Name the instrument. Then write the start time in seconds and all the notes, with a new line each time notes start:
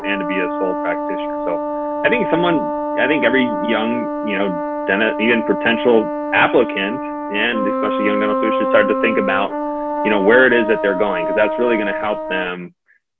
trombone
0.00 D4
7.50 C4
9.49 D4
10.47 D#4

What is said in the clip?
and to be a sole practitioner. So I think someone, I think every young, you know, dentist, even potential applicant, and especially young dental students should start to think about, you know, where it is that they're going, because that's really going to help them